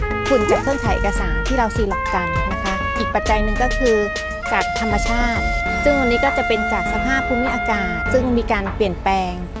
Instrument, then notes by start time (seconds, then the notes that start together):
trumpet
0.01 G#4
0.62 A#4
1.90 C5
2.50 C#5
3.16 D#5
4.42 F5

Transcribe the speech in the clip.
ฝุ่นจากเครื่องถ่ายเอกสารที่เราซีล็อกกันนะคะ อีกปัจจัยหนึ่งก็คือจากธรรมชาติซึ่งอันนี้ก็จะเป็นจากสภาพภูมิอากาศ ซึ่งมีการเปลี่ยนแปลง